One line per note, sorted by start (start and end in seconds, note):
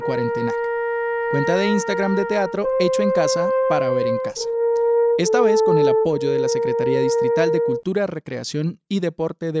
0.00 2.60 A#4
2.61 4.35 C5
4.36 5.22 A#4
5.22 6.09 A4
6.09 7.83 A#4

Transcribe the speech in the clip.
Cuarentenac. Cuenta de Instagram de teatro hecho en casa para ver en casa. Esta vez con el apoyo de la Secretaría Distrital de Cultura, Recreación y Deporte de